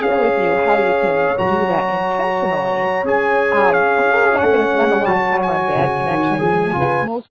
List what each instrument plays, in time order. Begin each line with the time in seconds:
0.00 tuba C#4, trombone G#4, horn C#5, trumpet F5
1.37 tuba F#3, trombone F#4, trumpet A#5
3.03 tuba C#4, trombone G#4, trumpet G#5
3.73 trumpet F5
4.38 tuba A3, trombone C#4, trumpet F#5
4.72 tuba G#3
5.05 tuba F#3, trombone F#4, trumpet A5
5.42 trumpet G#5
5.75 tuba C#3
6.09 tuba D#3
6.39 tuba F3, trombone G#4
6.72 tuba C#3, trombone F4, horn B4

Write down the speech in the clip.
share with you how you can do that intentionally. Um, I'm really not going to spend a lot of time on bad connection because I think most